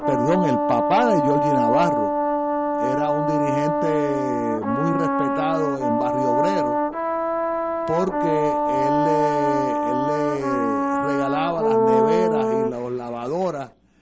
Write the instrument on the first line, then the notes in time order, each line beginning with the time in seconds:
trombone
0.00 D4
4.64 C#4
5.78 D4
6.92 E4
8.10 D4
10.39 C#4
11.58 A3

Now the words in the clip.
perdón, el papá de Georgie Navarro era un dirigente muy respetado en Barrio Obrero porque él, él le regalaba las neveras y las lavadoras